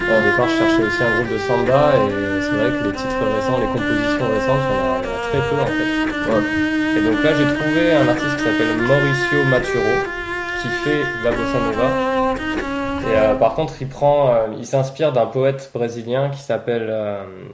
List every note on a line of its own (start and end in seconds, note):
0.00 0.41 F4
0.41 0.81 E4
0.81 1.23 F4
1.24 1.66 G4
1.69 2.10 C4
2.10 2.94 D4
2.94 3.78 C4
3.78 4.20 D4
4.20 5.03 C4
5.04 5.67 A#3
5.67 6.09 D#4
6.10 6.31 D4
6.32 7.12 D#4
7.12 7.54 D4
7.54 8.17 D#4
8.18 8.38 D4
8.38 8.78 D#4
8.78 9.62 F4
9.63 10.05 G4
10.05 11.31 F4
11.34 11.73 C#4
11.73 12.36 C4
12.37 12.58 D#4
12.60 13.02 C#4
13.02 13.44 C4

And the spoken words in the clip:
Au Ah. départ, je cherchais aussi un groupe de samba et euh, c'est vrai que les titres récents, les compositions récentes, il y en a, il y en a très peu en fait. Ouais. Et donc là, j'ai trouvé un artiste qui s'appelle Mauricio Maturo, qui fait de la bossa nova. Et euh, par contre, il prend, euh, il s'inspire d'un poète brésilien qui s'appelle euh,